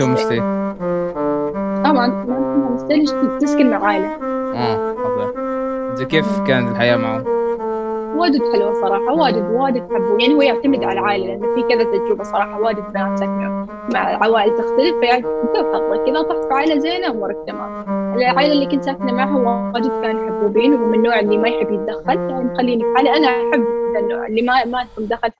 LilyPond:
\new Staff \with { instrumentName = "bassoon" } { \time 4/4 \tempo 4 = 79 a8 g8 f8 d8 g4 c4 | c'8 d'8 dis'8 c'8 a8 b8 c'4 | g4 c'8 ais8 a4 ais4 | f4 ais4 ais,4 ais4 |
gis4 g4 gis4 ais4 | dis2. gis8 g8 | f4 g4 a4 ais4 | dis4 f4 ais2 | }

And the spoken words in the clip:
homestay؟ آه ما عندكم homestay ليش تسكن مع عائلة؟ آه أوكي. زي كيف كانت الحياة معهم؟ واجد حلوة صراحة واجد واجد حبوا. يعني هو يعتمد على العائلة لأنه في كذا تجربة صراحة واجد بنات سكنوا مع عوائل تختلف فيعني انت وحظك اذا طحت في عائلة زينة امورك تمام. العائلة اللي كنت ساكنة معها واجد كانوا حبوبين ومن النوع اللي ما يحب يتدخل يعني مخليني في حالي أنا أحب ذا النوع اللي ما ما دخل في